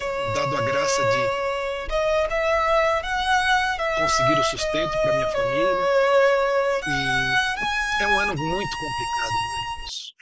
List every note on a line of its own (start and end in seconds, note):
0.00 1.88 C#5
1.89 2.27 D#5
2.30 3.02 E5
3.02 3.78 F#5
3.78 4.54 E5
4.58 5.34 D#5
5.34 6.81 C#5
6.81 7.56 F#5
7.56 8.32 G#5
8.36 9.88 A#5